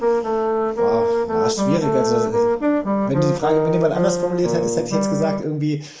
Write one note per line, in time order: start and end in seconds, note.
0.00 0.22 A#3
0.22 0.74 A3
0.75 1.26 A#3
1.26 1.52 A3
1.57 1.80 G3
1.80 2.31 A3
2.31 2.57 A#3
2.61 2.84 D4
2.84 3.10 G3
3.13 3.39 F3
3.40 3.92 D#3
3.92 4.42 F3
4.42 4.89 A#2
4.89 5.41 G3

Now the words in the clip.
Boah, war schwierig. Also, äh, wenn du die Frage minimal anders formuliert hättest, hätte ich jetzt gesagt, irgendwie,